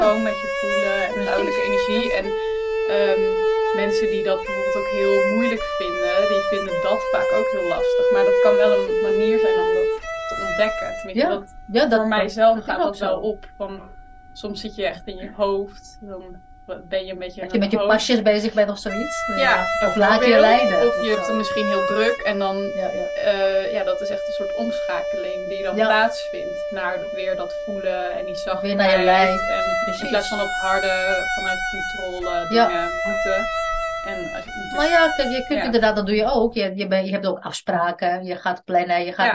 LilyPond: \new Staff \with { instrumentName = "violin" } { \time 4/4 \tempo 4 = 54 cis''4 b'4 a'2 | c''4 d''4 c''4 b'4 | a'4 e''4 fis''2~ | fis''1~ |
fis''4 e''4 d''4 cis''4 | d''1~ | d''2 e''4 fis''4~ | fis''4 e''2 fis''4 | }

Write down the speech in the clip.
komen met je voelen en vrouwelijke energie. En ehm, mensen die dat bijvoorbeeld ook heel moeilijk vinden, die vinden dat vaak ook heel lastig. Maar dat kan wel een manier zijn om dat te ontdekken. Tenminste, Ja, dat, Ja, dat, voor mijzelf gaat dat wel op. Van, soms zit je echt in je hoofd, dan ben je een beetje Dat je met je pasjes bezig bent of zoiets. Ja, of laat je leiden. Of je hebt het misschien heel druk en dan Ja, ja. eh, ja, dat is echt een soort omschakeling die dan plaatsvindt naar weer dat voelen en die zachtheid. Weer naar je lijf, En precies. in plaats van dat harde, vanuit controle dingen moeten. En als je Nou ja, kijk, je kunt Ja. inderdaad, dat doe je ook. Je, je, je hebt ook afspraken, je gaat plannen, je gaat Ja.